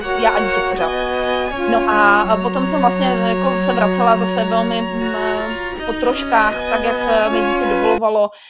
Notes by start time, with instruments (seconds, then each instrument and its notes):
0.00 cello A#3, saxophone F#4, violin C#5 F#5
0.77 cello B3, violin D#5 G#5
1.50 cello C#4, saxophone F4, violin C#5
2.23 cello F#3, saxophone F#4, violin A#5
5.01 cello F#4
5.37 cello F4
5.78 cello D#4, violin D#5
6.13 cello C#4
6.52 cello B3, violin G#5
7.22 cello C#4, saxophone F4, violin C#5
7.64 violin B4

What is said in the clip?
já a dítě v pořádku. No a potom jsem vlastně jako se vracela zase velmi mm, po troškách, tak jak eh, mi dítě dovolovalo.